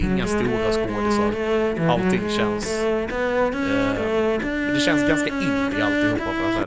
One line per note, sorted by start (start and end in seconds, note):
0.01 0.23 F#3
0.23 0.45 G#3
0.46 0.88 A3
0.88 1.32 G#3
1.32 1.76 A3
1.77 1.96 E3
1.96 2.18 F#3
2.18 2.62 G#3
2.64 3.08 A3
3.10 3.52 B3
3.52 3.95 C#4
3.95 4.40 A3
4.42 5.29 D4
5.29 5.71 C#4
5.71 6.15 D4
6.18 6.63 E4